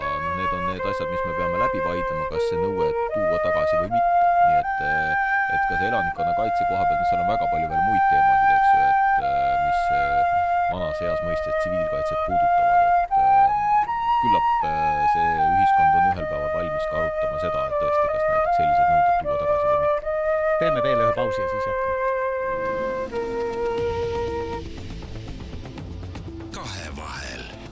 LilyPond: \new Staff \with { instrumentName = "flute" } { \time 4/4 \tempo 4 = 78 cis''4 c''2 ais'4 | dis''4 f''4 g''2 | f''2 g''2 | f''2 dis''2 |
f''4 g''8 gis''8 ais''4 gis''4 | g''4 dis''2 d''8 dis''8 | f''4 d''4 dis''4 d''8 c''8~ | c''2 ais'2 | }